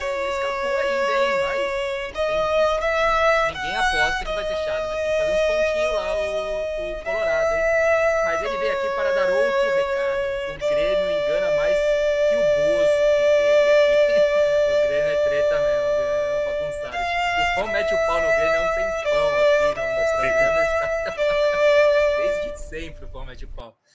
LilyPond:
\new Staff \with { instrumentName = "violin" } { \time 4/4 \tempo 4 = 85 cis''2. dis''4 | e''4 fis''4 dis''2~ | dis''2 e''2 | cis''2. d''4~ |
d''1~ | d''1 | f''4 e''2 d''4 | e''2 d''2 | }